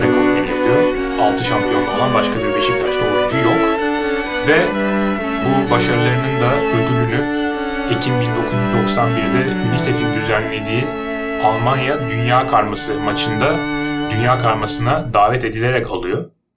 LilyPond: <<
  \new Staff \with { instrumentName = "violin" } { \time 4/4 \tempo 4 = 127 fis'4 b'4 fis''2~ | fis''4 cis''4 d''4 e''4 | fis''2 e''2 | fis''4 e''2 fis''4~ |
fis''2 e''2 | fis''2 e''2~ | e''2. fis''4~ | fis''1 | }
  \new Staff \with { instrumentName = "violin" } { \time 4/4 d'4 fis'2 b'8 fis'8 | d''4 cis''4 b'4 a'4~ | a'4 b'2 a'4~ | a'1~ |
a'4 b'2 a'4~ | a'1~ | a'1~ | a'1 | }
  \new Staff \with { instrumentName = "viola" } { \time 4/4 b4 d'4 cis'4 d'4 | b4 fis'2 e'4 | d'2. cis'4 | d'4 cis'2 d'4~ |
d'2. cis'4 | d'2 cis'2~ | cis'2. d'4~ | d'1 | }
  \new Staff \with { instrumentName = "cello" } { \time 4/4 b,4 b4 ais4 b4 | gis4 ais4 b4 cis'4 | d'8 cis'8 b8 a8 g4 a8 g8 | fis8 d8 a2 d'4 |
cis'4 b8 a8 g4 a8 g8 | fis8 e8 d4 a2~ | a2. d4~ | d1 | }
>>